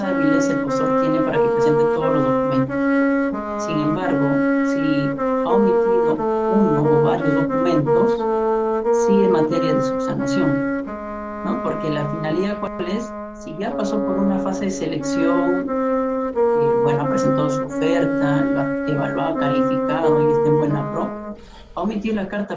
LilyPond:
\new Staff \with { instrumentName = "bassoon" } { \time 4/4 \tempo 4 = 90 cis'4 c'4 ais4 c'4 | cis'4 gis4 cis'4.~ cis'16 c'16~ | c'16 ais4 a4 ais8 cis'8 c'8 ais16~ | ais16 a4 ais4 c'4 cis'8.~ |
cis'16 gis2.~ gis8.~ | gis8 cis2 cis'4 c'8~ | c'8 ais4 c'4 cis'4.~ | cis'4 c'4 ais4 gis4 | }